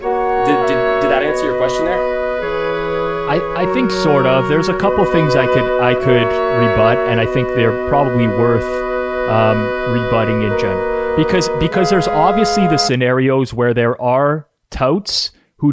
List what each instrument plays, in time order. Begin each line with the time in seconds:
0.00 bassoon A#3, clarinet F#4, oboe C#5, flute F#5
0.61 flute E5
1.23 bassoon B3, flute D#5
1.51 oboe B4
2.38 bassoon E3, clarinet G#4, flute C#5
3.58 bassoon F#3, clarinet F#4, oboe A#4
4.80 bassoon B3, oboe B4, flute D#5
5.97 oboe C#5, flute E5
6.04 bassoon A#3
7.21 bassoon B3, oboe B4, flute D#5
10.48 bassoon A#3
11.69 bassoon G#3, clarinet G#4, flute F5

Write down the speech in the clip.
did, did, did that answer your question there? I, I think sort of. There's a couple things I could I could rebut, and I think they're probably worth um, rebutting in general because because there's obviously the scenarios where there are touts who